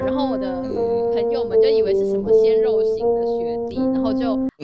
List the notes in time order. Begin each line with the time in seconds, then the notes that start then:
0.00 C4
0.75 A#3
1.50 A3
1.85 G3
2.26 A3
2.99 A#3
3.76 C4